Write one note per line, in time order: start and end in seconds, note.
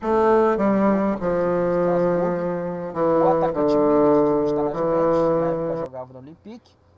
0.02 0.57 A3
0.57 1.16 G3
1.20 2.93 F3
2.93 3.52 E3
3.53 4.71 D3
4.72 5.86 E3